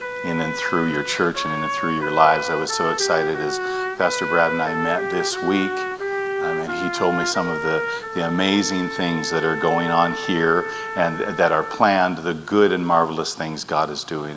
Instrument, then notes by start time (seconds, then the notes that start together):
trumpet
0.00 B4
1.34 C#5
2.00 B4
2.68 A4
2.99 G4
3.33 F#4
3.99 B4
4.65 A4
4.98 G4
5.32 F#4
5.99 G4
6.67 F4
7.34 A#4
8.01 A4